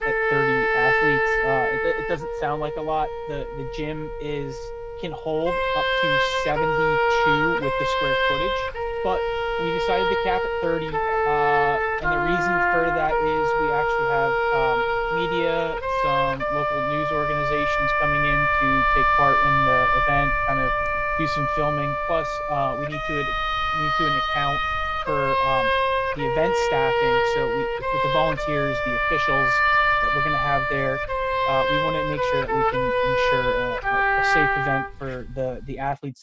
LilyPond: \new Staff \with { instrumentName = "oboe" } { \time 4/4 \tempo 4 = 55 a'2 ais'2~ | ais'4 c''4 ais'4 c''4 | ais'2 a'4 f'4 | ais'2~ ais'8 c''8 d''4~ |
d''1~ | d''4 dis''2 c''4 | ais'4. c''8 d''2~ | d''8 c''4 b'16 a'16 b'4 g'4 | }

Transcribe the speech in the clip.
at 30 athletes. Uh, it, it doesn't sound like a lot. The the gym is can hold up to 72 with the square footage, but we decided to cap at 30. Okay. Uh, and the reason for that is we actually have um, media, some local news organizations coming in to take part in the event, kind of do some filming. Plus, uh, we need to need to an account for um, the event staffing. So we with the volunteers, the officials that we're going to have there, uh, we want to make sure that we can ensure a, a, safe event for the the athletes